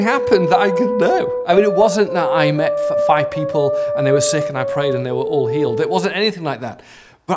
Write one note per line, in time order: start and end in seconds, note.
0.00 1.48 B4
1.48 1.99 D5
2.05 2.55 C5
2.55 3.30 D5
3.30 3.52 C#5
3.52 4.54 D5
4.54 5.05 C#5
5.07 6.09 A4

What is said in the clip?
happened that I could know. I mean, it wasn't that I met five people and they were sick and I prayed and they were all healed. It wasn't anything like that. But